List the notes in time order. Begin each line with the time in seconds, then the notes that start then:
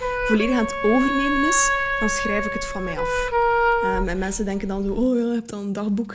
0.00 B4
0.38 C#5
2.96 B4
3.31 A#4